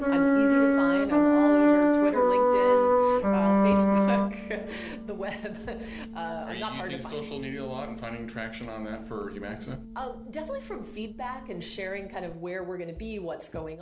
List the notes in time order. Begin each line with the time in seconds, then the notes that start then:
0.00 C#4
1.10 D4
2.13 B3
3.21 G3
4.28 A3